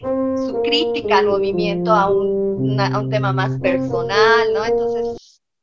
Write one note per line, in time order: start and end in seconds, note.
0.03 0.53 C4
0.53 1.03 A#3
1.03 1.28 G#3
1.29 1.52 G3
1.52 2.04 F3
2.07 2.57 G3
2.57 3.61 C3
3.63 3.89 C4
3.89 4.12 A#3
4.12 4.64 A3
4.64 5.16 A#3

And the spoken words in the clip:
su crítica al movimiento a un, una, a un tema más personal, ¿no? Entonces,